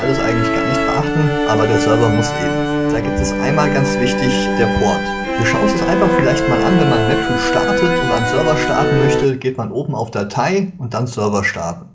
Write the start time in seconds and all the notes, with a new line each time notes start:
0.00 C#4 E4 A4 E5
1.01 D4 F#5
2.00 D3
2.99 G3 B4 G5
5.24 C4 E4 C5
5.76 B3
6.24 A3 F#5
7.25 B3 B4
8.23 B2 D#4
8.76 A4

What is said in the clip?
alles eigentlich gar nicht beachten, aber der Server muss eben. Da gibt es einmal ganz wichtig der Port. Wir schauen uns das einfach vielleicht mal an, wenn man MapTool startet und einen Server starten möchte, geht man oben auf Datei und dann Server starten.